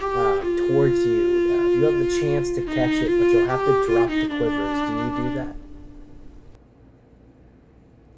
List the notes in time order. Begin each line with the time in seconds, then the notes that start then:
0.00 G4
0.42 F4
2.67 D#4
3.07 F4
3.49 G4
3.88 F4
4.08 D#4
4.28 D4